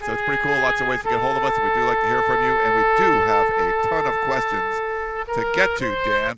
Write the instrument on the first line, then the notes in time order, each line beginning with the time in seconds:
oboe
0.00 G#4
1.04 A4
5.27 A#4
5.80 C5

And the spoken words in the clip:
So it's pretty cool. Lots of ways to get hold of us, and we do like to hear from you. And we do have a ton of questions to get to, Dan.